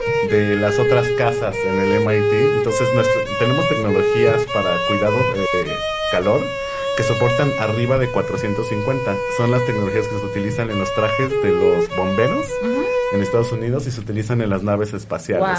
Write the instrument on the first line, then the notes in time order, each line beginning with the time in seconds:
violin
0.00 A#4
0.28 G#4
1.51 A#4
2.07 G#4
2.68 C5
3.25 C#5
3.87 G#4
4.47 C#5
5.05 B4
5.35 C#5
5.65 D#5
6.21 C#5
8.01 B4
10.70 C#5
11.29 G#4
11.89 C#5
12.48 B4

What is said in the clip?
de las otras casas en el MIT. Entonces, tenemos tecnologías para cuidado de calor que soportan arriba de 450. Son las tecnologías que se utilizan en los trajes de los bomberos en Estados Unidos y se utilizan en las naves espaciales.